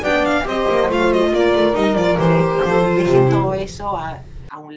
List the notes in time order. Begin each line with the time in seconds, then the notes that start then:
0.00 B3 D4 D5 G5
0.25 F5
0.43 C4 G4 C5 D#5
0.69 A#3
0.89 A3 F4 F5
1.12 D#5
1.32 A#3 A#4 D5
1.55 A3
1.73 G3 D#4 D#5
1.95 F3 F4 D5
2.17 E3 G4 C5
2.63 F3 A4
2.83 F4
3.05 C3 G4
3.27 E4